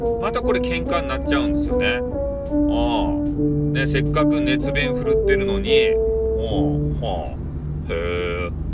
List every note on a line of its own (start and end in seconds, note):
0.00 0.42 A#3
0.42 0.84 B3
0.85 1.24 C#4
1.24 1.66 D4
1.68 2.10 B3
2.11 2.49 C#4
2.49 3.33 D4
3.35 4.17 D3
4.17 4.59 D4
4.62 4.81 C#4
4.81 5.02 B3
5.03 5.22 A3
5.22 5.64 G3
5.65 6.49 A3
6.50 6.92 D3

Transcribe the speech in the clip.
またこれ喧嘩になっちゃうんですよね。ああ。ね、せっかく熱弁振るってるのに、ほう、ほう、へえ、